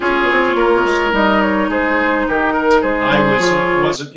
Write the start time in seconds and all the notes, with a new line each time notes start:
0.00 C#4 F4 G#4 C#5
0.31 C4
0.55 A#3 A#4
0.84 G#3
1.12 G3 D#4 D#5
1.41 C#5
1.68 G#3 G#4 C5
2.27 D#3 G4 A#4
2.53 A#4
2.81 G#3 G#4 C5
3.09 G3
3.37 F3 F4 C#5